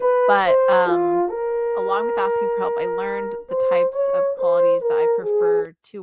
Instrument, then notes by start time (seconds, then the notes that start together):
horn
0.00 B4
0.45 C5
0.86 F4
1.28 A#4
3.48 C5
3.92 C#5
4.37 C5
4.81 A#4
5.22 G#4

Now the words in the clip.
but um along with asking for help i learned the types of qualities that i prefer to